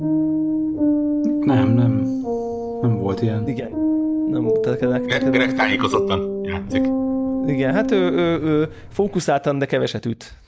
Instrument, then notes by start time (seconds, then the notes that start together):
tuba
0.00 D#4
0.77 D4
1.50 C4
2.23 A#3
3.72 D#4
4.42 A3
4.80 B3
5.19 C4
5.90 G3
6.70 C4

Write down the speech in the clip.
Nem, nem. Nem volt ilyen. Igen. Nem, neked, neked, Greg tájékozottan játszik. Igen, hát ő, ő, ő fókuszáltan, de keveset üt.